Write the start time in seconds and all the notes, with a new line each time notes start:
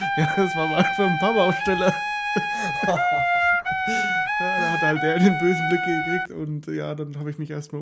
0.00 G5
1.59 G#5
2.95 F5
3.64 F#5
4.26 G#5
4.95 F#5